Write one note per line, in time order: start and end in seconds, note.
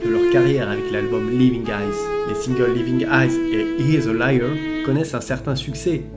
0.01 0.53 F4
0.53 1.63 F#4
1.65 2.47 G#4
2.50 2.76 F#4
2.76 4.40 E4
4.40 4.95 D#4